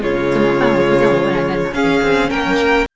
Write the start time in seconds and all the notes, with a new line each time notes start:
0.00 C#3 G#3 F4 C#5
1.72 C#4 G#4 F5
2.02 C4
2.30 A#3 A#4 G5